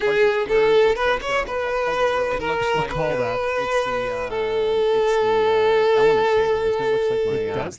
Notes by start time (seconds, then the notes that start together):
0.00 G#4
0.48 A4
0.95 B4
1.21 C#5
1.47 B4
2.39 A#4
2.89 B4
4.30 A4